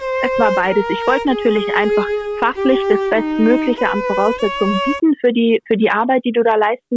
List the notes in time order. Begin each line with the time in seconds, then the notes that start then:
0.00 C5
0.64 A#4
1.27 G#4
2.55 G4
3.14 D#4
3.76 B4
4.38 C#5